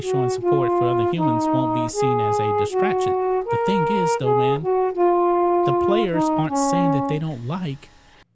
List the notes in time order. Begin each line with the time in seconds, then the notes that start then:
0.00 F#4
0.38 F4
1.14 D#4
1.92 G#4
2.68 F#4
3.45 A#4
4.20 G#4
4.60 F#4
4.92 F4
6.10 D#4
6.46 C#4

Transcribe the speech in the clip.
showing support for other humans won't be seen as a distraction. The thing is, though, man, the players aren't saying that they don't like